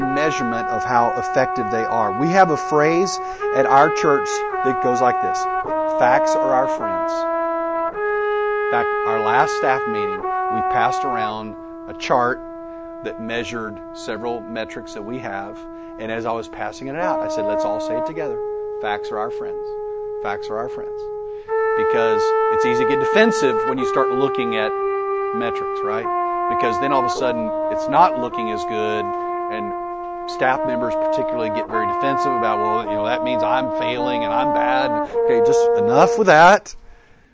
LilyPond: \new Staff \with { instrumentName = "trombone" } { \time 4/4 \tempo 4 = 53 fis'2. gis'4 | fis'4 dis'4 e'4 gis'4~ | gis'4 fis'4 e'2~ | e'2. dis'4 |
gis'2. a'4~ | a'4 g'2 f'4 | dis'4 f'2 dis'4 | f'4 dis'4 d'4 ais4 | }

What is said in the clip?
measurement of how effective they are? We have a phrase at our church that goes like this Facts are our friends. Fact, our last staff meeting, we passed around a chart that measured several metrics that we have. And as I was passing it out, I said, let's all say it together. Facts are our friends. Facts are our friends. Because it's easy to get defensive when you start looking at metrics, right? Because then all of a sudden it's not looking as good and staff members particularly get very defensive about, well, you know, that means I'm failing and I'm bad. Okay, just enough with that.